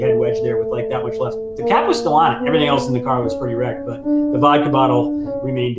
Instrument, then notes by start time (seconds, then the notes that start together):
tuba
0.00 A3
1.60 A#3
2.39 B3
3.22 C#4
4.02 D4
5.24 C#4